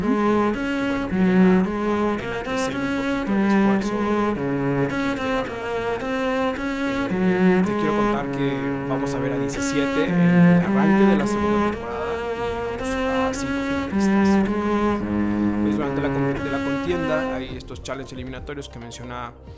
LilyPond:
\new Staff \with { instrumentName = "cello" } { \time 4/4 \tempo 4 = 110 gis4 cis'4 fis4 gis4 | ais8 c'8 cis'4 g4 gis4 | cis4 cis'8 c'8 ais4 c'4 | cis'4 fis4 gis4 cis4~ |
cis4. cis'4 f4 g8~ | g8 gis4 ais2 c'8~ | c'8 cis'4 g4 gis4 gis,8~ | gis,4 cis4 cis'4 c'4 | }